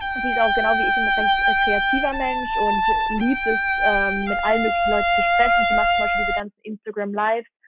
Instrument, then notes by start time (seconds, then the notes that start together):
violin
0.00 G5
2.12 A5
3.19 G5
4.27 F5